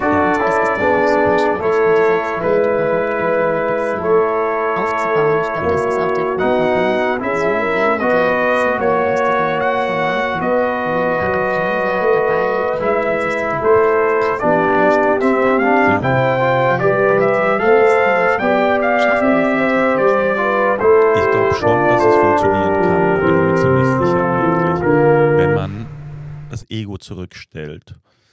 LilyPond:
<<
  \new Staff \with { instrumentName = "trumpet" } { \time 4/4 \tempo 4 = 75 d''2 cis''4 b'4~ | b'4 cis''2. | fis''4 e''4 dis''4 cis''4 | fis''4 dis''2. |
e''4 c''4 d''4 e''8 f''8 | g''4 d''8 e''8 f''4 g''8 f''8 | e''4 d''4 c''4 d''8 c''8 | ais'2 a'4 ais'4 | }
  \new Staff \with { instrumentName = "horn" } { \time 4/4 a'4 gis'4 a'4 b'4~ | b'4 a'2 fis'4~ | fis'4 gis'8 ais'8 b'4 cis''4~ | cis''4 b'2.~ |
b'4 a'4 g'2 | c''4 b'4 c''4 d''4~ | d''8 c''4 b'8 a'8 g'8 f'4 | g'2 f'2 | }
  \new Staff \with { instrumentName = "trombone" } { \time 4/4 fis'8 e'8 d'4 e'2~ | e'1 | dis'4 e'4 fis'2~ | fis'1 |
e'2 d'4 c'8 d'8 | e'8 f'8 g'4 a'4 g'4~ | g'4. f'8 e'4 d'4~ | d'4 c'2 ais4 | }
  \new Staff \with { instrumentName = "tuba" } { \time 4/4 d'8 cis'8 b4 a4 gis4~ | gis4 a2 ais4 | b4 cis'4 b4 ais4~ | ais4 b4 fis4 a4 |
gis4 a4 b4 c'4 | c4 g4 a4 b4 | c'4 g4 a4 ais8 a8 | g8 f8 e8 c8 f8 e8 d4 | }
>>